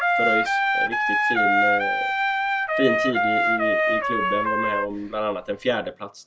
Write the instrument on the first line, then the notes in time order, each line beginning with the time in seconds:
trumpet
0.00 F5
0.45 G5
0.90 G#5
1.35 F5
1.79 G5
2.67 D#5
3.14 F5
3.58 D#5
4.01 C#5
4.45 C5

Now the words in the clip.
för ÖIS. En riktigt fin, eh, fin tid i, i, i klubben. Var med om bland annat en fjärde plats